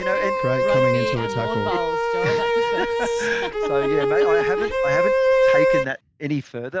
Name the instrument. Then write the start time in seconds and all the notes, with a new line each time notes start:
violin
0.00 C5
1.16 A#4
3.52 G#4
4.70 C5